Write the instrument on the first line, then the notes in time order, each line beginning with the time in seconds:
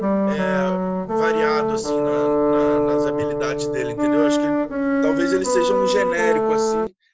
bassoon
0.00 G3
0.36 F#3
1.07 A3
1.83 D3
3.95 D4
4.69 C#4
5.43 B3
6.16 A3